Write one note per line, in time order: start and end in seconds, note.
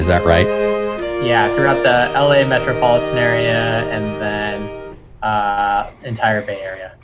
0.00 0.98 G#3
0.00 0.96 G#4
0.00 0.99 C5
0.00 1.01 D#5
0.96 1.95 A#3
0.96 1.95 F4
0.96 4.93 A#4
0.96 1.97 D5
1.95 4.90 D#3
1.95 4.93 G4
1.95 4.92 D#5